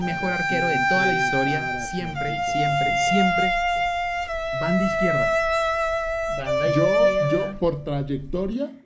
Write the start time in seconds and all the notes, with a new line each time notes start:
0.00 G5
2.15 F5
4.27 E5
6.45 D5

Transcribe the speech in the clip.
mejor Para arquero de toda la historia, siempre, siempre, siempre, siempre, banda izquierda. Banda Yo, izquierda. yo, por trayectoria,